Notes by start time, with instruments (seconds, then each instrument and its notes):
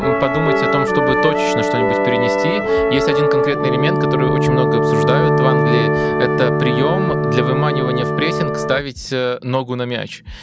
0.00 tuba A3, trombone C#4, horn A4, trumpet E5
0.44 tuba G3
0.87 tuba F#3, trombone D4, trumpet D5
1.33 trumpet E5
1.74 tuba G3, horn B4
2.61 tuba A3, trombone C#4, horn A4
3.11 trumpet D5
3.52 tuba D3, trombone A3, horn F#4